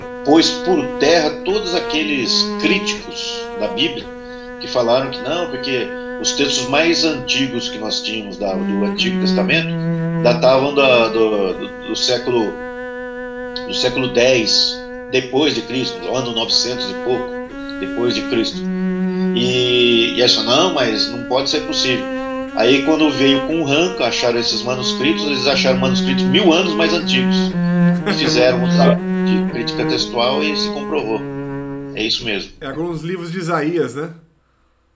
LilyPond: \new Staff \with { instrumentName = "cello" } { \time 4/4 \tempo 4 = 60 b4. ais8 gis4 ais4 | b1~ | b8 g8 fis8 e4 a4 b8~ | b2.~ b8 ais8~ |
ais8 b4 cis'4 fis4 cis'8~ | cis'4. c'4 cis'8 c'8 ais8~ | ais8 gis4 fis4 gis8 fis8 f8 | dis8 f8 fis8 dis8 gis4 cis4 | }